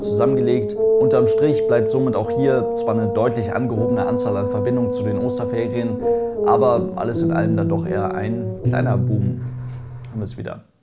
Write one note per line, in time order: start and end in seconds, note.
0.00 0.75 G#3
0.75 2.23 A3
2.23 3.73 A#3
3.75 6.00 B3
6.01 6.34 A#3
6.34 6.72 G#3
6.74 7.12 F#3
7.13 7.84 E3
7.84 8.59 F#3
8.64 9.39 B2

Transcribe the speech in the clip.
zusammengelegt. Unterm Strich bleibt somit auch hier zwar eine deutlich angehobene Anzahl an Verbindungen zu den Osterferien, aber alles in allem dann doch eher ein kleiner Boom. Haben wir es wieder.